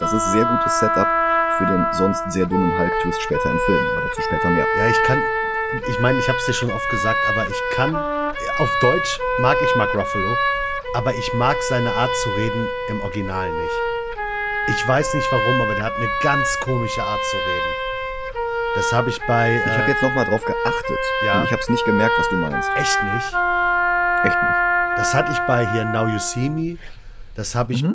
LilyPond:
\new Staff \with { instrumentName = "oboe" } { \time 4/4 \tempo 4 = 72 e'2. a'4 | b'4 a'2 b'4 | cis''4 b'8 d'8 cis''4 b'4 | cis''4 b'2. |
ais'4 gis'4 c''4 cis''4 | c''2 ais'4 gis'4~ | gis'8 ais'8 c''4 ais'4 g'4 | f'1 | }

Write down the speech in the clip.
Das ist sehr gutes Setup für den sonst sehr dummen Hulk-Twist später im Film, aber dazu später mehr. Ja, ich kann, ich meine, ich habe es dir schon oft gesagt, aber ich kann, auf Deutsch mag ich Mark Ruffalo, aber ich mag seine Art zu reden im Original nicht. Ich weiß nicht warum, aber der hat eine ganz komische Art zu reden. Das habe ich bei. Ich habe äh, jetzt noch mal drauf geachtet. Ja. Und ich habe es nicht gemerkt, was du meinst. Echt nicht? Echt nicht. Das hatte ich bei hier Now You See Me. Das habe ich mhm.